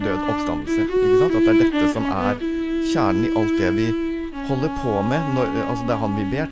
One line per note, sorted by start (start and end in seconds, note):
0.00 0.65 D4
0.66 0.88 E4
0.88 1.29 F#4
1.29 1.72 E4
1.72 1.93 D4
1.96 2.16 C#4
2.16 2.38 B3
2.40 4.32 E4
4.32 6.49 C#4